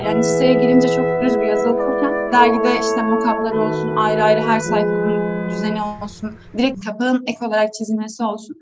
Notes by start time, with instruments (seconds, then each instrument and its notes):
0.00 tuba E3, trombone B3, horn G#4, trumpet E5
1.17 tuba G#3, horn E4
1.77 trumpet D5
2.31 trombone A3, tuba A3, trumpet C#5
3.48 tuba D#3, horn F#4, trumpet B4
4.64 tuba F3, trombone G#3, horn G#4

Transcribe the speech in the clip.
Yani siteye girince çok düz bir yazı okurken dergide işte mock-up'ları olsun, ayrı ayrı her sayfanın düzeni olsun, direkt kapağın ek olarak çizilmesi olsun.